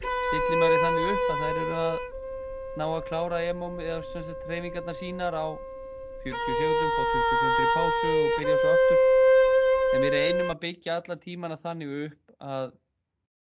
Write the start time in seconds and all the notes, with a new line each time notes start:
0.02 B4
2.11 C5
6.32 A#4
8.43 C5